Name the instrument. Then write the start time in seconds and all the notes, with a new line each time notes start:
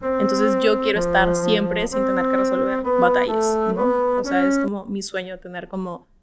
bassoon
0.01 C4
0.94 F3
1.91 C4
2.83 B3
3.27 A3
3.76 B3
4.23 C#4